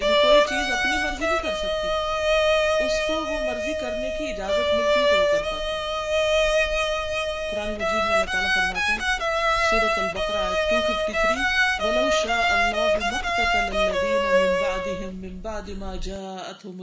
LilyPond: \new Staff \with { instrumentName = "violin" } { \time 4/4 \tempo 4 = 127 d''4 fis''4. e''8 dis''4~ | dis''1~ | dis''4. d''2 dis''8~ | dis''1~ |
dis''8 e''4 fis''4 gis''8 fis''8 e''8~ | e''4. dis''2 e''8 | fis''4 dis''4 f''4 dis''8 f''16 fis''16 | f''4 dis''8 cis''2~ cis''8 | }